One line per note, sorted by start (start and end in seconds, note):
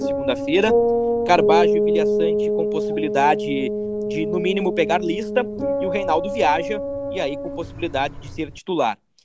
0.00 0.66 C#4
0.66 1.32 A#3
1.35 5.59 G#3
5.59 7.56 C#4